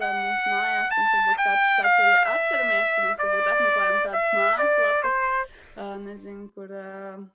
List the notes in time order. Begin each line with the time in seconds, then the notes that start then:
0.00 F#5
0.91 A5
1.37 G5
1.83 F5
2.25 E5
3.18 D5
4.12 E5
4.57 D5
5.02 C5